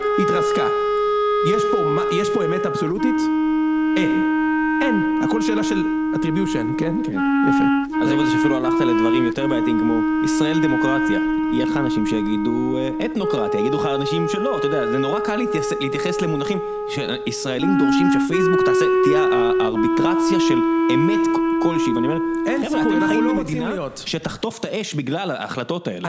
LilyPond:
\new Staff \with { instrumentName = "clarinet" } { \time 4/4 \tempo 4 = 82 gis'1 | dis'1~ | dis'4.~ dis'16 cis'4 dis'4 e'16~ | e'8. dis'2.~ dis'16~ |
dis'2 gis'2~ | gis'1 | cis'4 fis'2 e'4~ | e'2. dis'4 | }